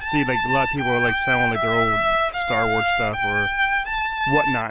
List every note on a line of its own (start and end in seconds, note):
0.00 0.77 A5
0.77 1.54 G5
1.54 2.31 E5
2.33 3.10 F5
3.12 3.85 G5
3.85 4.62 A5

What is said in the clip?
see like a lot of people are like selling like their old Star Wars stuff or whatnot